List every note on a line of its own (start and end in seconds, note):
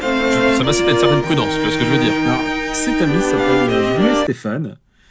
0.00 0.61 A3
0.00 0.63 C4
0.00 0.61 C5
0.00 0.61 F5
0.61 1.22 A#3
0.61 1.24 F4
0.61 3.08 A#4
0.61 1.22 D5
1.22 2.45 D#3
1.22 3.06 D#4
1.22 3.36 G5
2.45 3.06 D#4
3.06 3.67 B3
3.06 3.67 D4
3.06 4.27 G4
3.37 3.68 F5
3.68 3.96 C4
3.68 3.95 C4
3.68 3.99 D#5
3.95 4.26 A#3
3.95 4.26 D4
3.95 4.27 D5